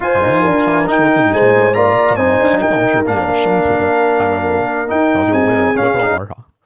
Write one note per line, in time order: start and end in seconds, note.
0.00 0.20 F4
0.00 0.84 F4
0.00 0.40 C5
0.00 0.88 G#5
0.22 0.44 D#4
0.40 0.87 D4
0.40 1.27 A#4
0.86 1.73 D#4
0.86 1.31 D#4
0.86 1.33 G5
1.33 1.75 G#3
1.33 1.75 C5
1.33 1.73 G#5
1.73 2.16 A#3
1.73 2.17 F4
1.73 2.16 D5
1.73 2.15 A#5
2.15 2.38 C4
2.15 3.04 D#4
2.15 2.60 C5
2.15 2.59 G#5
2.40 2.62 D4
2.60 3.05 D#4
2.60 5.31 A#4
2.60 3.03 G5
3.05 4.90 A#3
3.05 4.87 D4
3.05 4.89 F5
4.87 5.74 D#4
4.87 5.32 D#4
4.87 5.33 G5
5.31 5.75 C4
5.31 6.18 G#4
5.31 5.76 G#5
5.75 6.18 C#4
5.75 5.98 C#4
5.75 6.18 F5
6.00 6.18 D#4